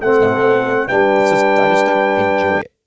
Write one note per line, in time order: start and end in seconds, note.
0.00 0.88 A3
0.00 0.88 C4
0.00 0.86 A4
0.00 0.87 F#5
0.86 2.62 G3
0.86 2.62 D4
0.86 2.62 B4
0.86 2.62 G5